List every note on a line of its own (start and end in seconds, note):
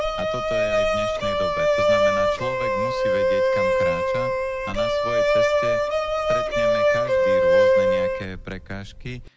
0.00 1.18 D#5
1.20 2.38 D5
2.39 4.74 C5
4.74 5.90 D5
5.90 6.49 D#5
6.51 7.07 D5
7.07 8.25 C5